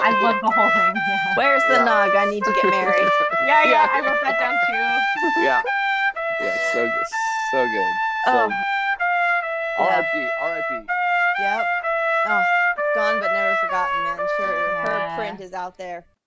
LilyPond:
\new Staff \with { instrumentName = "trumpet" } { \time 4/4 \tempo 4 = 127 c''4 e''4 g''4 e''4 | d''4 c''4 d''4 e''4 | c''8 d''8 e''8 f''8 g''4 a''4 | g''4 e''2 a''4~ |
a''2 g''4 f''4 | e''2. f''4 | g''8 f''8 e''4 f''4 d''4 | e''4 cis''4 d''2 | }